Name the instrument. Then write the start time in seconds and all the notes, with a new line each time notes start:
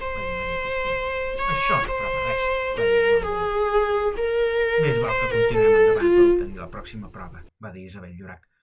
viola
0.00 C5
1.38 C#5
1.87 C5
2.77 A#4
3.22 G#4
4.17 A#4
5.08 C5
5.31 A#4
5.53 A4
6.00 F4